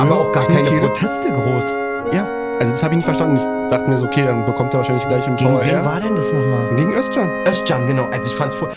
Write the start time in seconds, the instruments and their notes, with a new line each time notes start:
0.00 tuba G#3, trombone D#4, horn C5, trumpet C5
0.99 tuba C#4, trombone C#4, horn G#4, trumpet F5
2.02 tuba A#3, horn A#4, trumpet F#5
3.02 tuba C4, trombone D#4, horn G#4
4.02 tuba C#4, trombone C#4, trumpet F5
5.03 tuba C#3
6.00 tuba G#3, trombone C4, trumpet D#5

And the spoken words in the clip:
aber auch gar keine. Proteste groß. Ja, also das habe ich nicht verstanden. Ich dachte mir so, okay, dann bekommt er wahrscheinlich gleich im Gegen VR. wen war denn das nochmal? Gegen Özcan. Özcan, genau. Also ich fand's vor.